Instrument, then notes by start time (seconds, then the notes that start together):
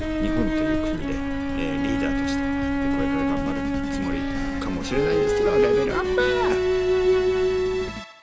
viola
0.00 D#4
1.00 C#4
4.91 G#4
5.90 F#4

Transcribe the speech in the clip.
日本という国で、えー、リーダーとしてこれから頑張るつもりかもしれないですけどレベルアップ!